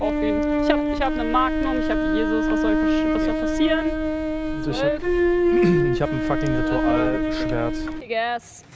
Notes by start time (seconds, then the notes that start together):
0.00 D4
1.00 D#4
5.01 F4
6.01 D#4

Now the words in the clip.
auf ihn. Ich habe ich hab eine Magnum, ich habe Jesus. Was soll, was soll passieren? Und ich habe Zwölf. ich hab ein fucking Ritualschwert. Kick-Ass.